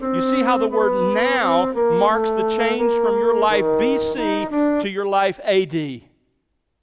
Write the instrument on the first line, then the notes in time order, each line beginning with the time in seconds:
bassoon
0.00 C4
0.69 B3
1.40 C4
1.74 A#3
2.10 A3
2.77 A#3
3.48 D#3
4.16 D#4
4.50 D4